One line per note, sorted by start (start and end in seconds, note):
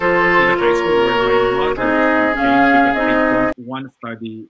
0.00 0.58 F3
0.00 1.17 F4
0.00 0.57 A4
0.00 0.57 C5
0.57 1.76 A#3
0.57 1.74 A#4
0.57 1.75 C#5
1.17 1.75 F#4
1.76 2.35 C4
1.76 2.32 D#4
1.76 3.52 G#4
1.76 2.35 D#5
2.32 2.91 C#4
2.32 2.94 F5
2.40 2.94 C#4
2.94 3.52 C4
2.94 3.52 D#4
2.94 3.52 D#5